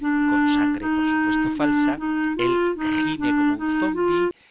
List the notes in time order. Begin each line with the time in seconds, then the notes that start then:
0.00 D4
0.79 D#4
1.55 D4
1.97 D#4
2.36 F4
2.75 D#4
3.17 D4
3.56 D#4
3.94 F4